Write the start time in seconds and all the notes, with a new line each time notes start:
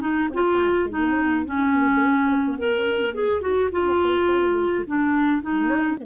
0.00 D#4
0.33 F4
0.89 D#4
1.45 C#4
2.58 A#4
3.14 G#4
3.41 F#4
3.71 F4
4.87 D4
5.42 D#4